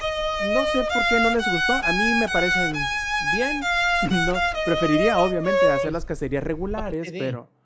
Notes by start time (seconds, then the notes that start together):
0.00 D#5
0.89 F5
1.39 F#5
1.82 G#5
2.27 F#5
2.74 G#5
3.61 F5
4.10 F#5
4.34 F5
4.53 D#5
5.44 C#5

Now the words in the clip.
No sé por qué no les gustó, a mí me parecen bien, no, preferiría obviamente hacer Pues, las cacerías regulares, de- pero...